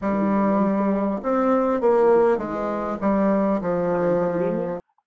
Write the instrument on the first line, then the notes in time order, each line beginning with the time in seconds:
bassoon
0.01 G3
1.22 C4
1.81 A#3
2.37 G#3
3.00 G3
3.61 F3